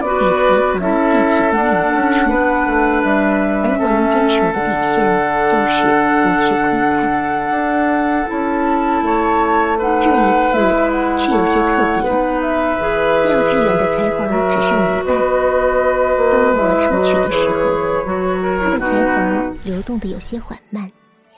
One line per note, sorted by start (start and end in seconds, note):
0.00 0.76 B3
0.00 0.80 F#4
0.00 0.80 B4
0.00 0.75 D5
0.79 1.54 C#4
0.79 1.53 E4
0.79 2.28 A4
0.79 1.51 E5
1.51 3.77 D4
1.51 1.92 D4
1.51 3.01 F#5
1.93 2.30 C#4
2.28 2.66 B3
2.28 3.78 B4
2.66 3.03 A3
3.03 3.78 G3
3.03 4.53 E5
3.77 4.53 A3
3.77 4.52 C#4
3.77 9.03 A4
4.53 7.50 D3
4.53 8.27 D4
4.53 8.28 F#5
7.50 8.25 D4
8.27 9.02 C#4
8.27 9.77 E4
8.27 9.79 A5
9.02 10.52 A3
9.02 9.78 C#5
9.78 10.54 D#4
9.78 11.28 B4
9.78 10.53 F#5
10.53 11.28 G#3
10.53 12.04 E4
10.53 10.90 E5
10.91 12.41 F#5
11.28 12.01 A3
11.28 12.03 C#5
12.01 12.76 B3
12.01 12.79 D#4
12.01 14.28 B4
12.41 15.04 E5
12.79 14.28 E3
12.79 14.29 G#4
14.28 15.03 F#3
14.28 16.54 F#4
14.28 15.04 A#4
15.03 16.16 B3
15.03 18.42 B4
15.03 16.55 D#5
16.16 16.52 A#3
16.52 16.90 G#3
16.52 16.91 E4
16.52 16.90 E5
16.90 17.28 F#3
16.90 17.29 F#4
16.90 17.28 D#5
17.28 18.03 E3
17.28 18.04 G#4
17.28 18.78 C#5
18.05 18.77 F#3
18.05 18.60 F#4
18.42 18.79 A#4
18.60 18.79 E4
18.77 19.52 B2
18.77 19.55 D#4
18.77 19.54 F#4
18.77 19.54 B4